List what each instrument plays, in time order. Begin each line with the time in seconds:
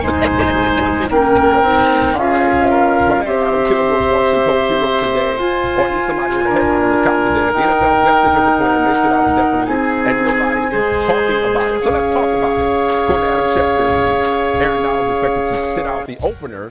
0.00 bassoon G#3, clarinet D#4, oboe C5, flute G#5
1.09 bassoon A#3, clarinet C#4, oboe A#4, flute G5
1.61 bassoon C4, clarinet D#4
2.15 bassoon C#4, clarinet F4, oboe G#4, flute F5
2.69 oboe A#4
3.24 bassoon C4, clarinet G4, oboe C5, flute E5
5.37 bassoon F4, clarinet F4, flute G#5
6.44 bassoon D4, oboe A#4
7.49 clarinet D#4, bassoon D#4, flute G5
8.58 flute F#5
9.65 bassoon C4, oboe G#4, flute G#5
10.70 bassoon G#3, clarinet G#4, oboe C5
11.79 bassoon C#4, oboe C#5, flute F5